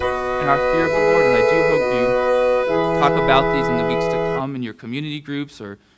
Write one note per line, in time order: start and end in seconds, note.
0.00 0.87 B3
0.00 0.87 F#4
0.00 4.40 B4
0.00 0.87 D#5
0.87 1.32 G#3
0.87 1.78 G#4
0.87 1.76 E5
1.32 1.76 A3
1.77 2.66 B3
1.77 2.65 F#4
1.77 2.65 D#5
2.65 4.40 E3
2.65 4.40 G#4
2.65 4.40 E5